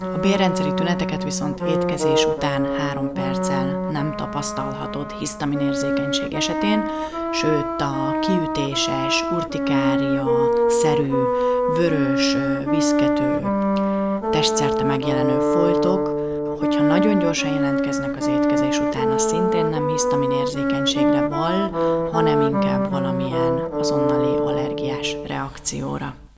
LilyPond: \new Staff \with { instrumentName = "bassoon" } { \time 4/4 \tempo 4 = 76 fis2 f8 dis8 cis4 | fis4 gis2 cis'4 | dis'4 e'4 dis'4 e'4 | cis'4 ais4 b4 cis'4 |
d'4 g4 a4 d4~ | d4 d'4 cis'4 d'4 | a4 b4 cis'8 d'8 e'8 e8 | a8 g8 fis8 e8 d2 | }